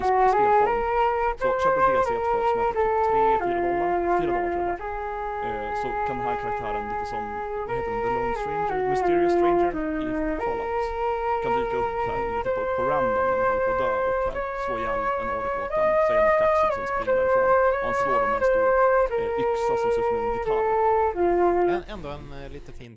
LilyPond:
\new Staff \with { instrumentName = "flute" } { \time 4/4 \tempo 4 = 88 fis'8 gis'8 ais'4 c''4 ais'4 | a'4 f'2 gis'4~ | gis'2.~ gis'16 ais'8.~ | ais'16 gis'8 fis'8 f'4 dis'4 ais'8.~ |
ais'2~ ais'16 c''4.~ c''16~ | c''4 cis''2 dis''4~ | dis''8 cis''8 c''4 cis''4 c''4 | ais'2 a'4 f'4 | }